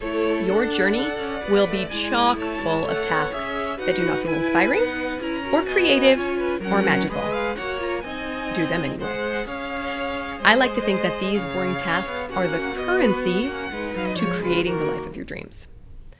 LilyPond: <<
  \new Staff \with { instrumentName = "violin" } { \time 4/4 \tempo 4 = 127 cis''4 fis''2. | gis''4 a''4 fis''4 e''4 | fis''4 gis''4 fis''4 ais''4 | gis''2 fis''4 dis''8 f''8 |
fis''8 ais''8 gis''2 fis''4 | f''2 dis''2 | f''2 fis''4 dis''8 b'8 | fis''4. f''16 dis''16 cis''8 b'8 ais'4 | }
  \new Staff \with { instrumentName = "violin" } { \time 4/4 a'2 d''2~ | d''4 cis''2. | b'2.~ b'8 ais'8 | dis''4 cis''8 b'8 ais'4 b'4 |
cis''4 dis''2 c''4 | cis''2 c''2 | cis''2 fis'2~ | fis'4 b'4 cis''8 f'8 fis'4 | }
  \new Staff \with { instrumentName = "viola" } { \time 4/4 e'4 d'4 a'4 b'4 | e'2 a'4 gis'4 | fis'4 e'4 dis'4 e'8 fis'8~ | fis'4 f'4 cis'4 gis'4 |
fis'8 f'8 dis'2 gis'4~ | gis'1~ | gis'2 cis'4 b4~ | b8 cis'8 dis'4 gis4 ais4 | }
  \new Staff \with { instrumentName = "cello" } { \time 4/4 a4 d'4. cis'8 b8 a8 | gis4 a8 gis8 a8 b8 cis'4 | dis'4 e'4 b4 cis'4 | b4 cis'4 fis4 gis4 |
ais4 c'2 gis4 | cis'2 gis2 | cis4 cis'8 b8 ais4 b4~ | b8 ais8 gis8 fis8 f8 cis8 dis4 | }
>>